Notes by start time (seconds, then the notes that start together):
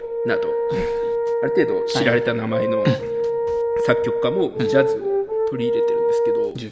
0.00 A#4
2.49 C5
2.99 A#4
4.51 A4
5.00 G4
5.27 A4
5.53 A#4